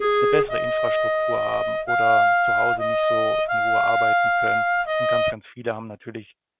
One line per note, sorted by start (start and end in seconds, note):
0.00 0.46 G#4
0.48 1.86 D#5
1.86 2.77 F5
2.77 3.47 D#5
3.47 4.85 F5
4.85 5.32 D#5